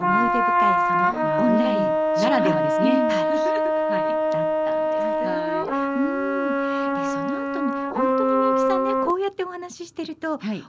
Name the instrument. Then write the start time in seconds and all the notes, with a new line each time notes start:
trombone
0.00 F4
1.14 D#4
5.68 C#4
7.96 C4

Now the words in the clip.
思い出深いそのまあオンラインならではですね。パーティーはい。だったんです。はい。うん、でその後ね本当にみゆきさんねこうやってお話ししてるとはい。